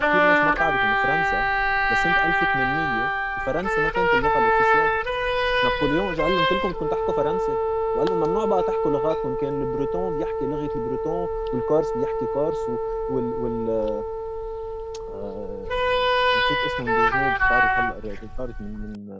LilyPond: \new Staff \with { instrumentName = "oboe" } { \time 4/4 \tempo 4 = 107 d'4 g'2.~ | g'2~ g'8 a'8 ais'8 a'8~ | a'4 b'2 c''4 | a'1~ |
a'1~ | a'1~ | a'1 | b'2 a'8 g'8 fis'4 | }